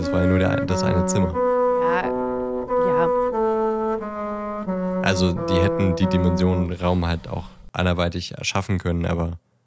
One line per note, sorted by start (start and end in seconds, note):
0.00 0.67 C#4
0.67 1.32 F#3
1.32 1.98 B3
1.99 2.66 B2
2.66 3.31 B3
3.31 3.98 A3
3.99 4.65 G#3
4.65 5.32 F#3
5.35 6.00 E3
6.00 6.66 F#3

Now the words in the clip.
Es war ja nur der, das eine Zimmer. Ja, ja. Also die hätten die Dimension Raum halt auch anderweitig erschaffen können, aber